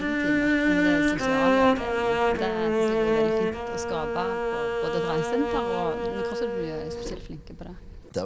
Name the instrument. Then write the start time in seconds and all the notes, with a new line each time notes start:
cello
0.00 D4
1.19 C4
1.76 A#3
2.36 A3
3.52 A#3